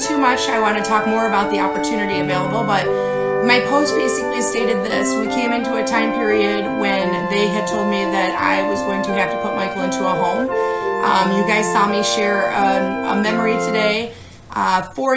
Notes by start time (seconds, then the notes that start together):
0.00 C#4 E4 A4 A5
0.71 G5
1.40 D4 F#5
2.11 D3
2.28 C4
2.79 G3 B3 G4 D5
3.84 A3 C4
4.18 B3 D4
4.55 G3 B3
4.89 C4 E5
5.24 D4 F5
5.57 E4 C5 G5
5.92 D4 F4
6.29 E4 G4
6.64 C4 E4
6.97 F3 F4 A5
7.70 F4
8.00 E4
8.38 D4 D5
8.74 C4
9.06 A#3 G5
9.77 C4 E4 C5
10.14 A#3
10.47 A3 F4 A5
10.81 G3 A#4
11.17 F3 C5
11.56 A4
11.87 A#3 D5 G5
12.57 C4 E4 C5
12.93 A#4
13.23 F3 C4 A4 F5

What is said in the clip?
too much. I want to talk more about the opportunity available, but my post basically stated this. We came into a time period when they had told me that I was going to have to put Michael into a home. Um, you guys saw me share a, a memory today. Uh, four